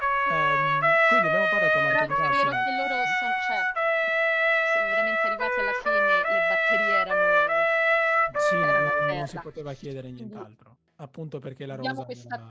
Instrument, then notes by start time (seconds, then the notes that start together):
trumpet
0.00 C#5
0.82 E5
1.23 D#5
2.09 C#5
2.51 F#5
3.74 E5
5.38 B4
5.85 D5
6.24 E5
7.09 D5
7.48 E5
8.34 D5